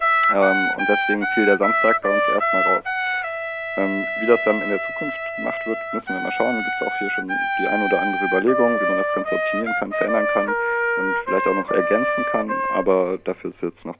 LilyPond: \new Staff \with { instrumentName = "trumpet" } { \time 4/4 \tempo 4 = 149 e''4 fis''4 g''4 fis''4 | e''4 d''4 e''4 fis''4 | e''1~ | e''2. fis''4~ |
fis''2 g''2~ | g''4 d''2 dis''4 | f''8 dis''8 d''4 ais'2 | c''4 d''2 c''4 | }